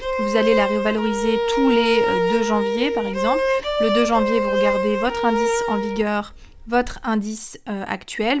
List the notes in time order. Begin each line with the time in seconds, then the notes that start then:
0.00 C5
0.96 A#4
3.13 C5
3.63 D5
4.12 C5
5.07 A#4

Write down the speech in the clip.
Vous allez la revaloriser tous les 2 euh, janvier, par exemple. Le 2 janvier, vous regardez votre indice en vigueur, votre indice actuel.